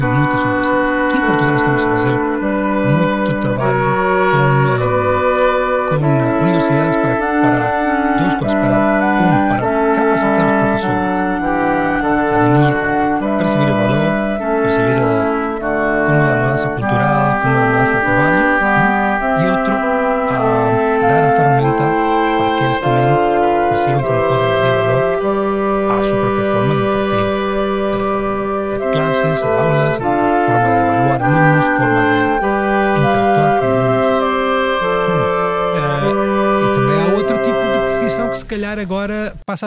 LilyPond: <<
  \new Staff \with { instrumentName = "flute" } { \time 4/4 \tempo 4 = 50 b'2. cis''4 | d''4 e''4 fis''4 e''8 fis''16 g''16 | e''4 fis''2 e''4~ | e''4 d''2. |
e''4. f''8 g''4 f''4 | e''4 d''2. | e''4 f''4 g''4. f''8 | e''8 d''2~ d''8 e''4 | }
  \new Staff \with { instrumentName = "oboe" } { \time 4/4 fis'2 b'4 ais'4 | b'4 a'2 b'4 | a'4. g'8 a'8 fis'8 b'4 | a'8 e'8 fis'4 g'2~ |
g'4 a'4 c''4. b'8 | c''4 b'2. | c''8 b'8 a'4 g'8 c''8 b'4 | c''2 b'4 c''4 | }
  \new Staff \with { instrumentName = "clarinet" } { \time 4/4 d'2. fis'4~ | fis'4 e'4 d'8 cis'8 d'4 | cis'4 d'2. | cis'4 a4 b8 c'8 d'8 b8 |
c'2 e'4 f'4 | g'1~ | g'4 f'8 e'8 d'4 g'4~ | g'4 a'4 g'2 | }
  \new Staff \with { instrumentName = "bassoon" } { \time 4/4 b4 a4 g4 fis4 | b4 cis'4 d'4 g4 | a8 g8 fis8 e8 d4 g4 | a4 d4 g8 a8 b8 g8 |
c'8 b8 a2 d4 | e8 f8 g2. | c'8 a8 d'8 c'8 b8 a8 g4 | c'4 f4 g4 c4 | }
>>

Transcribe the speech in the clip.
em muitas universidades. Aqui em Portugal estamos a fazer muito trabalho com, um, com universidades para, para duas coisas. Para, um, para capacitar os professores, a, a academia, a perceber o valor, perceber uh, como é a mudança cultural, como é a mudança de trabalho, um e outro a dar a ferramenta para que eles também percebam como podem añadir valor à sua própria forma de impartir eh, clases, aulas, forma de evaluar alunos, forma de interactuar com alunos, etc. Hum. Uh, e também há outro tipo de profissão que se calhar agora passa